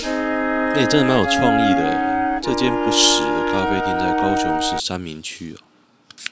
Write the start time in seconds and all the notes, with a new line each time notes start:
0.00 C4 D#4 G#4 D#5
1.20 C#4 F5
1.79 D#4 F#5
2.41 D4 F4 A#4 G#5
3.60 D#4 F#5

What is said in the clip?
哎，真的蛮有创意的哎。这间不死的咖啡厅在高雄市三民区哦，